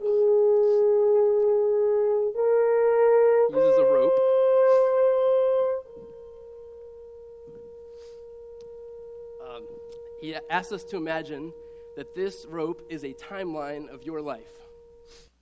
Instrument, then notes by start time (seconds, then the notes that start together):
horn
0.00 G#4
2.34 A#4
3.52 C5
5.85 A#4